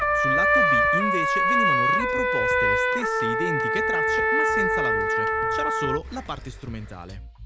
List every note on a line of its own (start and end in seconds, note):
0.00 1.00 D5
1.00 2.00 C#5
2.00 3.00 B4
3.01 6.01 A4